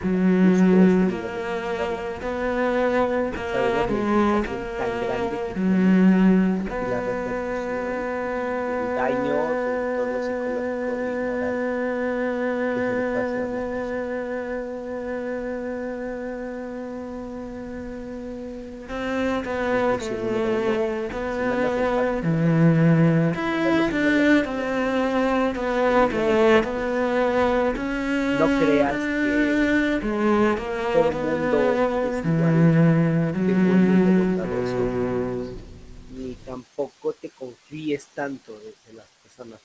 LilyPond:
\new Staff \with { instrumentName = "cello" } { \time 4/4 \tempo 4 = 54 fis4 ais4 b4 ais8 gis8 | ais4 fis4 b2~ | b1~ | b1~ |
b4 c'8 b8 a4 b4 | e4 e'8 d'8 c'4 b8 a8 | b4 cis'4 d'4 gis8 ais8 | b4 e4 fis4 b,4 | }